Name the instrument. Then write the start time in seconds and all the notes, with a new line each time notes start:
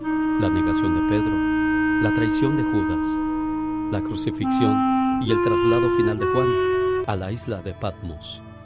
clarinet
0.00 D#4
4.39 C4
5.25 F4
6.17 F#4